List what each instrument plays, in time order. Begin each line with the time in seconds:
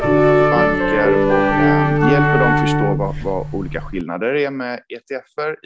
0.00 tuba D3, viola F#4, oboe A4, flute D5
0.50 tuba F#3, viola D4
0.78 flute C5
1.01 tuba G3, flute B4
1.28 oboe G4
1.50 tuba D3, flute A4
2.00 oboe F#4